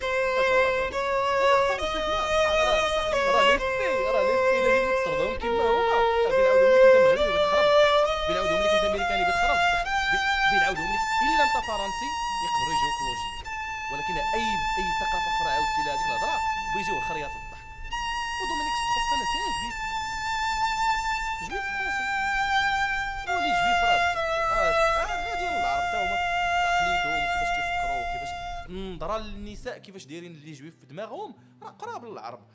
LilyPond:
\new Staff \with { instrumentName = "violin" } { \time 4/4 \tempo 4 = 67 c''4 cis''4 dis''4. cis''8 | c''2 ais'4 c''4 | d''4 dis''4 f''4 g''4 | a''4 ais''2 a''4~ |
a''1 | ais''2 a''2 | g''2 f''4 e''4 | f''1 | }